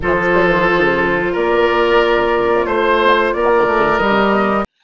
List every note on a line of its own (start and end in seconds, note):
0.01 1.35 F3
0.01 4.00 F4
0.01 1.32 A4
0.01 1.35 C5
1.32 2.65 A#3
1.32 2.65 A#4
1.32 2.66 D5
2.65 3.32 A3
2.65 3.33 C5
3.33 3.66 A#3
3.33 4.65 A#4
3.33 3.98 D5
3.66 3.99 A3
3.98 4.65 G3
3.98 4.65 G4
3.98 4.64 D#5